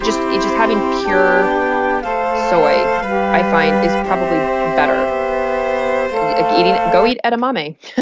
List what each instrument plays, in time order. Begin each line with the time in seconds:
0.00 cello C4, saxophone E4, violin G4, flute C5
1.01 cello B3, saxophone D4, flute G5
2.01 cello A3, saxophone A4, violin C5, flute F5
3.02 cello G3, saxophone G4, violin B4
4.04 cello C4, violin C5, flute E5
5.08 cello B3
6.09 cello A3, saxophone A4, flute F5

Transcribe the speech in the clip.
just just having pure soy, I find is probably better. Eating, go eat edamame.